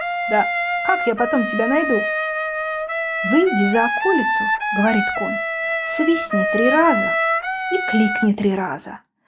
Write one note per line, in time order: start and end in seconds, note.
0.00 1.14 F5
1.16 2.88 D#5
2.88 3.45 E5
3.45 3.74 F#5
3.74 4.01 G#5
4.01 4.58 A5
4.59 4.87 G#5
4.87 5.15 F#5
5.15 6.29 E5
6.30 6.84 D#5
6.84 7.41 E5
7.42 8.28 F#5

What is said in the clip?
Да как я потом тебя найду? Выйди за околицу, говорит конь, свистни три раза и кликни три раза.